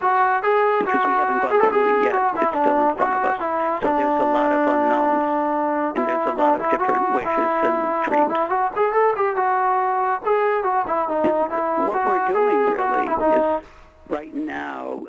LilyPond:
\new Staff \with { instrumentName = "trombone" } { \time 4/4 \tempo 4 = 141 fis'4 gis'4 fis'4. gis'16 a'16 | gis'4 fis'8 e'8 d'4 fis'4 | e'4 d'2.~ | d'2 e'4 d'8 e'8 |
fis'4 e'2 d'8 e'8 | fis'8 gis'8 a'8 g'8 fis'2 | gis'4 fis'8 e'8 dis'4 e'4 | fis'4 gis'4 fis'8. e'16 dis'4 | }